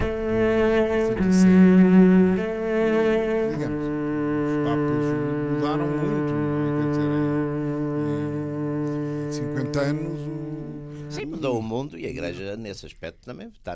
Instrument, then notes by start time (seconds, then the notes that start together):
cello
0.00 A3
1.19 F#3
2.36 A3
3.55 D3